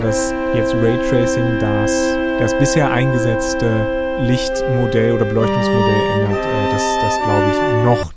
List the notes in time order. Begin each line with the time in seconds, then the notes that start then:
0.00 C4 E4 C5 G5
4.51 G4
5.37 G3 D5 A#5
6.29 C4 D#5 A5
7.18 D4 F#4 D5